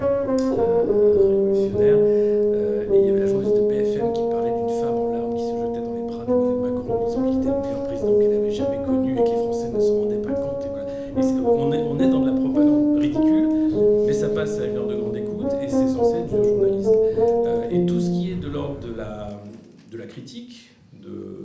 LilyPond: \new Staff \with { instrumentName = "tuba" } { \time 4/4 \tempo 4 = 105 cis'8 c'8 ais8 gis8 g4 gis4~ | gis4 g4 gis4 ais4~ | ais2. b4 | ais8 c'8 cis'4 gis4 cis'8 c'8 |
ais4 gis4 cis'4. c'8 | ais4 c'4 d'4 dis'4 | gis2. cis'8 c'8 | ais8 gis8 g8 a8 ais4 f4 | }